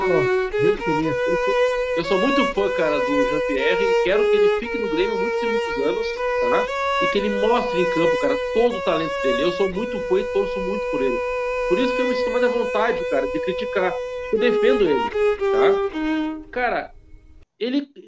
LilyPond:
\new Staff \with { instrumentName = "violin" } { \time 4/4 \tempo 4 = 117 fis'4 gis'8 ais'8 b'2 | cis''4 b'2 ais'4 | gis'4 ais'2. | b'4 cis''4 b'2~ |
b'4 cis''2 b'4~ | b'1~ | b'1 | gis'4 ais'8 gis'8 g'4 dis'4 | }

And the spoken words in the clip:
Oh, gente finíssima. Eu sou muito fã, cara, do Jean-Pierre e quero que ele fique no Grêmio muitos e muitos anos, tá? E que ele mostre em campo, cara, todo o talento dele. Eu sou muito fã e torço muito por ele. Por isso que eu me sinto mais à vontade, cara, de criticar. Eu defendo ele, tá? Cara, ele